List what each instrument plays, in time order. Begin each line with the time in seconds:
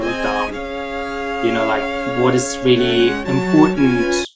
0.00 cello C4, viola G#4, violin D#5 G#5
0.50 cello C#4, violin C#5 F5
2.74 cello A3, viola C#4, violin F#5
3.00 cello G#3
3.24 cello F#3, viola F#4, violin A5
3.75 cello C#4, viola F4, violin G#5
3.98 violin B4